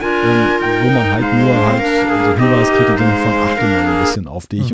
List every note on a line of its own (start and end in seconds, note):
0.00 0.59 D4
0.00 0.88 F4
0.00 1.20 A#4
0.00 0.60 G#5
0.59 1.18 D#4
0.59 1.20 G5
0.88 1.48 D#4
1.20 1.77 G#3
1.20 1.78 C5
1.20 2.38 F5
1.49 1.64 D4
1.65 1.80 C4
1.77 2.36 A#3
1.77 2.37 D4
1.77 2.08 A#4
2.08 2.37 G#4
2.37 2.68 C4
2.37 3.56 D#4
2.37 2.97 G4
2.37 2.97 D#5
2.68 2.98 A#3
2.97 3.58 G#3
2.97 3.56 C5
2.97 4.15 F5
3.56 4.15 A#3
3.56 4.15 D4
3.56 3.84 A#4
3.84 4.14 G#4